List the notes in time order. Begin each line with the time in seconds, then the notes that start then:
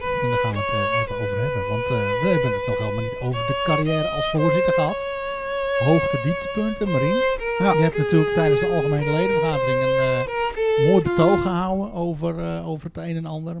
0.00 B4
0.55 C#5
1.07 B4
3.32 C#5
3.85 D#5
4.37 C5
4.88 C#5
6.85 C5
7.39 A#4
7.93 G#4
9.00 A#4
9.51 C5
10.27 A#4
10.55 A4
11.04 F4